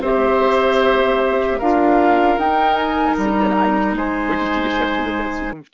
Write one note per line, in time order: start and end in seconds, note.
0.00 1.58 C4
0.00 1.61 G4
0.00 1.58 C5
0.00 1.59 E5
1.58 2.37 D4
1.58 2.39 F4
1.58 3.95 A#4
1.58 2.38 F5
2.37 3.16 D#4
2.37 5.53 D#4
2.37 2.75 G5
2.75 3.14 G#5
3.16 3.95 G3
3.16 3.95 A#5
3.95 5.53 G#3
3.95 5.53 C5
3.95 5.53 G#5